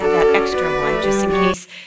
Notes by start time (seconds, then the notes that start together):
0.00 D4 F#4 A4 D5
0.26 C#4
0.51 B3 B4
0.79 A3
1.01 G3 G4
1.31 F#3 C#5